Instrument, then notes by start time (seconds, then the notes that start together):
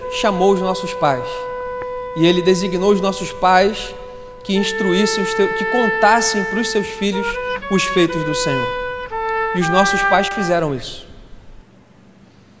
oboe
0.00 B4
4.54 A4
7.11 A#4
7.33 B4
7.61 C#5
8.08 B4
9.10 A4
9.60 G4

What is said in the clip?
chamou os nossos pais e Ele designou os nossos pais que instruíssem, que contassem para os seus filhos os feitos do Senhor. E os nossos pais fizeram isso.